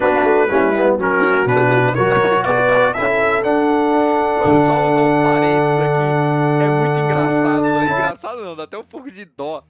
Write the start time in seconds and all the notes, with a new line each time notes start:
0.00 B3 D4 F#4 B4
0.23 A3
0.49 G3 C#4 E4
0.77 B3
0.98 F#3 C#4 F#4 A#4
1.45 B2 D4 B4
1.94 F#3 F#4 A#4 C#5
2.44 B3 B4 D5
2.93 C#4 E4 A4 E5
3.42 D4 F#5
4.45 D3
7.13 D4
7.62 A5
7.86 C#4 E4